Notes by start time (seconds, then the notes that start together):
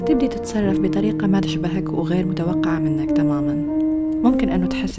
0.00 A#3
0.63 D#3
2.45 D#4
3.06 D4
3.67 D#4
4.27 C4